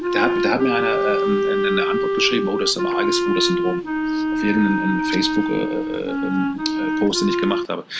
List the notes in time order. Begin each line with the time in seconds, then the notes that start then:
0.00 F4
0.56 G4
2.75 F4
3.82 D#4
6.02 C#4
6.54 D#4
7.11 F4